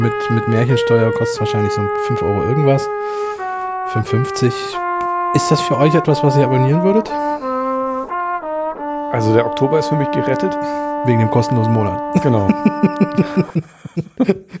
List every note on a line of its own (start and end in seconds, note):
0.00 0.67 G#4
0.68 1.36 A#4
1.36 3.37 G#4
3.37 4.05 F#4
4.06 4.73 G4
4.73 6.07 F4
6.07 6.70 D4
6.70 7.04 D#4
7.08 7.40 D4
7.40 8.07 C4
8.09 8.41 F4
8.41 8.75 D#4
8.76 13.48 D4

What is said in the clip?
Mit, mit Märchensteuer kostet es wahrscheinlich so 5 Euro irgendwas. 5,50. Ist das für euch etwas, was ihr abonnieren würdet? Also der Oktober ist für mich gerettet. Wegen dem kostenlosen Monat. Genau.